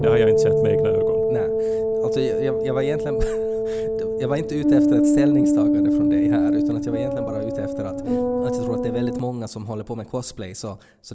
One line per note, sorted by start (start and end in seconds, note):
0.00 4.61 A3
4.61 6.90 D4
6.90 8.05 C#4
8.07 9.19 B3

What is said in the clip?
Det har jag inte sett med egna ögon. Nej. Alltså jag, jag var egentligen jag var inte ute efter ett ställningstagande från dig här, utan att jag var egentligen bara ute efter att, att jag tror att det är väldigt många som håller på med cosplay, så, så